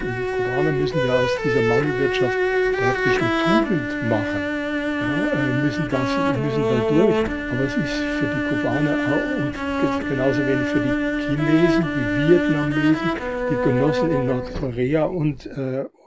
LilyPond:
\new Staff \with { instrumentName = "cello" } { \time 4/4 \tempo 4 = 132 fis'2 b'4 a'4 | fis'2 g'8 fis'8 e'4 | d'1~ | d'4 cis'4 a2 |
d'1~ | d'4 cis'4 d'2~ | d'4 e'4 d'2 | dis'8 e'8 b2. | }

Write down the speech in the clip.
die Kubaner müssen ja aus dieser Mangelwirtschaft praktisch eine Tugend machen. Ja, äh, müssen, das, müssen da durch. Aber es ist für die Kubaner auch, und genauso wenig für die Chinesen, die Vietnamesen, die Genossen in Nordkorea und äh,